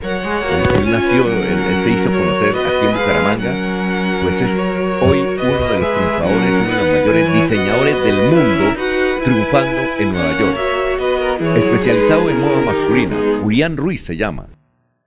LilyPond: <<
  \new Staff \with { instrumentName = "violin" } { \time 4/4 \tempo 4 = 142 fis''2 gis''4 fis''4~ | fis''4 cis''4 dis''4 f''4 | fis''2~ fis''8. cis''4~ cis''16~ | cis''8. dis''4 e''4 fis''4~ fis''16~ |
fis''8. gis''4 fis''4 dis''4 e''16~ | e''8. fis''4 gis''2~ gis''16 | fis''4 e''4 dis''4 cis''4 | b'4 ais'2 gis'4 | }
  \new Staff \with { instrumentName = "violin" } { \time 4/4 cis''2~ cis''8 b'8 ais'4~ | ais'2 b'2 | ais'1~ | ais'8. b'2 ais'4 b'16~ |
b'4~ b'16 cis''8 dis''4 b'4~ b'16~ | b'16 ais'8 b'2.~ b'16 | cis''2 b'8 ais'8 gis'4~ | gis'2 g'4 dis'4 | }
  \new Staff \with { instrumentName = "viola" } { \time 4/4 ais'8 gis'8 fis'4 f'4 cis'4~ | cis'4 fis'2 gis'4 | cis'2~ cis'8. fis'4~ fis'16~ | fis'4.~ fis'16 gis'4 cis'4 dis'16~ |
dis'8. e'4 fis'2 e'16~ | e'8. fis'4 e'2~ e'16 | cis'4 fis'2 e'4 | dis'4 e'4 dis'8 cis'8 b4 | }
  \new Staff \with { instrumentName = "cello" } { \time 4/4 fis8 gis8 ais8 b8 cis'4 fis4~ | fis2 b4 gis4 | fis1~ | fis8. b8 ais8 gis4 fis4 b16~ |
b8. e4 b2 cis'16~ | cis'8. dis'4 e'2~ e'16 | ais2 b4 e8 fis8 | gis4 cis4 dis4 gis4 | }
>>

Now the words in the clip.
él, nació, él, se hizo conocer aquí en Bucaramanga, pues es hoy uno de los triunfadores, uno de los mayores diseñadores del mundo, triunfando en Nueva York. Especializado en moda masculina, Julián Ruiz se llama.